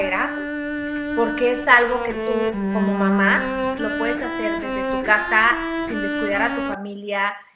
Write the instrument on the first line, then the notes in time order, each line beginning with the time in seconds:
cello
0.00 D4
1.68 A#3
2.12 A3
2.53 G3
3.36 C4
3.77 D4
4.20 E4
4.61 C4
5.07 F4
5.48 E4
5.91 D4
6.32 C#4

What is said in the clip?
era, porque es algo que tú como mamá lo puedes hacer desde tu casa sin descuidar a tu familia,